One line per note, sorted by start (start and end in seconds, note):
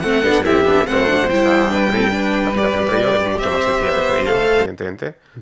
0.00 0.23 A3
0.00 0.22 C4
0.00 0.45 A4
0.00 0.42 F#5
0.22 0.45 B3
0.22 0.43 D4
0.43 0.65 C4
0.43 0.65 E4
0.43 0.87 G4
0.43 0.86 E5
0.65 0.86 B3
0.65 0.86 D4
0.86 1.29 A3
0.86 1.06 C4
0.86 1.70 C5
0.86 1.28 F#5
1.06 1.27 D4
1.29 3.39 G3
1.29 1.68 E4
1.29 2.55 G5
1.68 1.89 D4
1.68 1.91 B4
1.92 2.10 C4
1.92 2.10 A4
2.10 2.52 D4
2.10 3.36 B4
2.56 4.25 G4
2.56 3.38 D5
3.38 3.80 C4
3.38 4.66 C5
3.38 4.23 E5
3.80 4.22 B3
4.25 4.66 A3
4.25 4.66 A4
4.25 4.66 F5